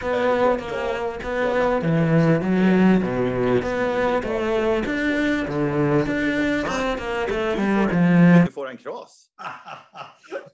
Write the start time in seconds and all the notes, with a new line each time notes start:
0.01 B3
0.59 A#3
1.23 B3
1.82 E3
2.41 F#3
3.03 B2
3.61 B3
4.23 A3
4.85 D4
5.47 D3
6.06 D4
6.68 C4
6.98 A#3
7.30 A3
7.57 G3
7.91 F3